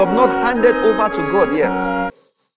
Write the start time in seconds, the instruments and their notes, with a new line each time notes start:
0.00 bassoon C#4, clarinet F#4, oboe A#4, flute F#5
0.52 bassoon C4, clarinet D#4, oboe D#5, flute G#5
1.04 bassoon C#4, clarinet G#4, oboe C#5
1.57 bassoon F#3, clarinet C#4, oboe A#4, flute F#5
1.84 flute F5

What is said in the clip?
have not handed over to God yet.